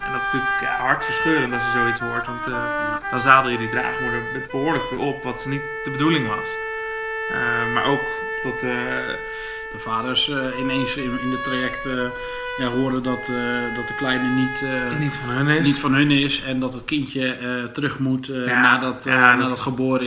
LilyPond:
\new Staff \with { instrumentName = "oboe" } { \time 4/4 \tempo 4 = 120 g'2 a'4 g'4 | f'8 dis'8 d'4 g'4 a'4~ | a'4 b'4 a'2~ | a'1~ |
a'1~ | a'4 b'4 cis''2 | b'2 gis'2~ | gis'1 | }